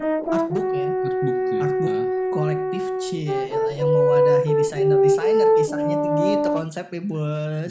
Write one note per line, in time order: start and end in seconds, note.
0.00 0.24 D#4
0.26 0.50 E4
0.50 3.25 F#4
3.25 3.49 G4
3.51 3.75 A4
3.78 4.46 B4
4.46 4.70 A4
4.75 5.19 G4
5.19 5.67 A4
5.67 6.64 D4